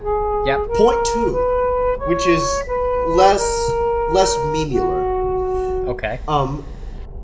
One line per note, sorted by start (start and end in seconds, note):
0.00 0.66 G#4
0.66 1.31 A#4
1.31 1.97 B4
1.97 2.64 C#5
2.66 3.33 B4
3.36 4.67 A#4
4.67 6.02 F#4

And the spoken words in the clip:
Yep. Point two, which is less less memular. Okay. Um,